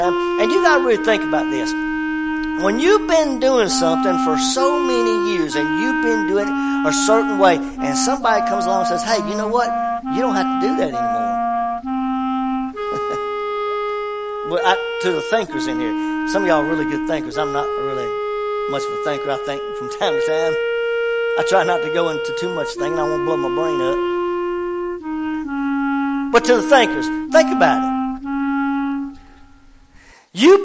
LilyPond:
\new Staff \with { instrumentName = "clarinet" } { \time 4/4 \tempo 4 = 66 f'4 dis'2. | c'4 f'4 dis'4 cis'4~ | cis'8 c'8 ais4 gis8 ais8 c'4 | ais4 c'4 gis'2 |
ais'4 dis'2 gis'4~ | gis'2 ais'2~ | ais'4 f'2~ f'8 dis'8 | cis'4 dis'4 c'4 cis'4 | }